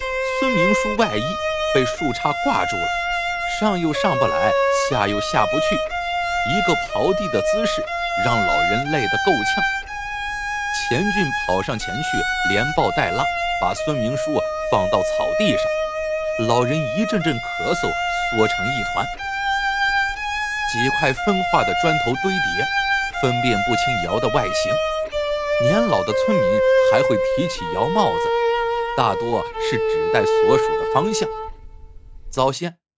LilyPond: \new Staff \with { instrumentName = "violin" } { \time 4/4 \tempo 4 = 61 c''4 dis''4 f''2 | cis''4 dis''4 f''4 dis''4 | f''4 g''4 gis''2 | fis''4 f''4 dis''2~ |
dis''4. f''2 g''8~ | g''8 gis''4 f''4 g''4 f''8~ | f''8 dis''4 d''4 c''4. | ais'2 a'2 | }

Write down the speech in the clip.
孙明书外衣被树杈挂住了，上又上不来，下又下不去，一个刨地的姿势让老人累得够呛。钱俊跑上前去，连抱带拉，把孙明书放到草地上。老人一阵阵咳嗽，缩成一团。几块分化的砖头堆叠。分辨不清窑的外形，年老的村民还会提起窑帽子，大多是指代所属的方向。早先